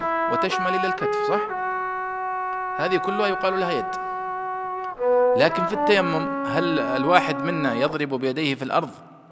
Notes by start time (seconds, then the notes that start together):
0.00 E4
0.50 F#4
0.99 G#4
1.49 F#4
4.96 B3
5.47 E4
5.72 D4
5.94 C#4